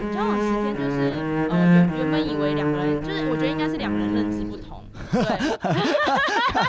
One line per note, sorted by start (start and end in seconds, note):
0.00 0.74 G#3
0.74 1.12 C#3
1.14 1.51 D#3
1.51 1.88 F3
1.88 2.26 D#3
2.26 3.01 D3
3.01 3.77 D#3
3.77 4.53 G#2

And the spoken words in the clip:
交往十天就是呃原原本以为两个人就是我觉得应该是两人认知不同，对。